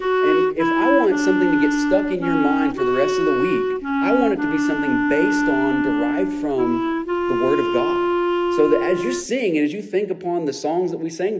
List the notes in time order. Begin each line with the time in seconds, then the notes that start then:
0.00 F#4
0.57 E4
1.08 D4
2.18 C#4
2.74 F#4
3.80 C#4
4.35 D4
6.54 E4
7.05 F4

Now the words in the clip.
And if I want something to get stuck in your mind for the rest of the week, I want it to be something based on, derived from the Word of God. So that as you sing and as you think upon the songs that we sang